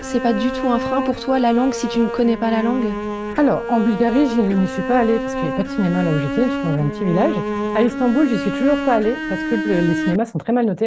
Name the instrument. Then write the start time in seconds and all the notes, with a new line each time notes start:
cello
0.00 C4
1.13 A#3
2.23 G#3
3.37 A#3
4.53 C4
5.65 C#4
6.78 G#3
7.89 C#4
9.02 D#4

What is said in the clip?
C'est pas du tout un frein pour toi la langue si tu ne connais pas la langue? Alors, en Bulgarie, je n'y suis pas allée parce qu'il n'y avait pas de cinéma là où j'étais. Je suis dans un petit village. À Istanbul, j'y suis toujours pas allée parce que les cinémas sont très mal notés